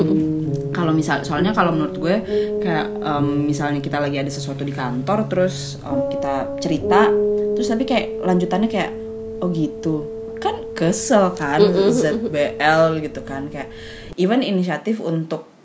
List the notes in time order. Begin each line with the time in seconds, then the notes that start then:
0.00 D#3
0.45 C#3
1.37 F#3
2.27 G#3
3.16 C#3
5.88 C#4
6.82 G#3
7.73 A3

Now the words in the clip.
Mhm. kalau misal soalnya kalau menurut gue kayak em, misalnya kita lagi ada sesuatu di kantor terus em, kita cerita terus tapi kayak lanjutannya kayak oh gitu. Kan kesel kan ZBL gitu kan kayak even inisiatif untuk